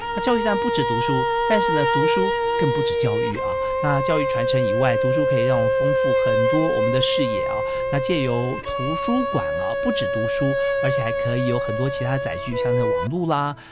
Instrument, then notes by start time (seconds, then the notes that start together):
violin
0.00 A#4
3.35 C5
8.64 C#5
12.52 B4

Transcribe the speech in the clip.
那教育但不止读书，但是呢，读书更不止教育啊。那教育传承以外，读书可以让我们丰富很多我们的视野啊。那借由图书馆啊，不止读书，而且还可以有很多其他载具，像是网络啦，